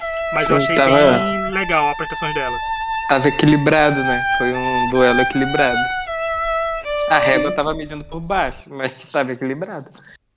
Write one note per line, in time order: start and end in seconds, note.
0.00 1.52 E5
1.52 3.80 A5
3.81 4.53 G5
4.53 4.91 A5
4.94 5.32 G5
5.32 6.06 F#5
6.06 6.82 E5
6.84 7.60 D5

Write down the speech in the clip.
Mas Sim, eu achei tava... bem legal a apresentação delas. Tava equilibrado, né? Foi um duelo equilibrado. A régua Sim. tava medindo por baixo, mas estava equilibrado.